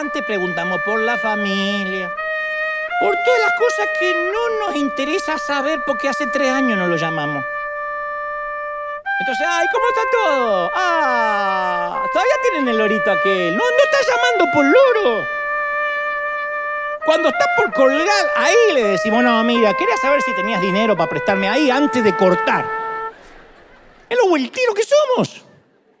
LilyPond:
\new Staff \with { instrumentName = "trumpet" } { \time 4/4 \tempo 4 = 83 d''2. dis''4 | f''4 dis''4 d''2~ | d''1~ | d''8 g''4 c''4 d''4.~ |
d''8 c''4 d''4 dis''4 f''8~ | f''8 d''2. dis''8 | f''8 dis''8 d''4 dis''4 c''4~ | c''4 b'4 a'2 | }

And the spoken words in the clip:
Antes preguntamos por la familia, por todas las cosas que no nos interesa saber porque hace tres años no lo llamamos. Entonces, ay, ¿cómo está todo? Ah, todavía tienen el lorito aquel. No, no está llamando por loro. Cuando está por colgar, ahí le decimos, no, mira, quería saber si tenías dinero para prestarme ahí antes de cortar. Es lo tiro que somos.